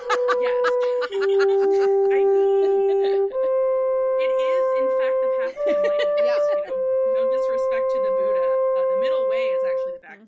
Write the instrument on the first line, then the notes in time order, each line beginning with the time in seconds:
horn
0.00 B4
1.10 G4
3.31 C5
5.56 D5
6.68 C5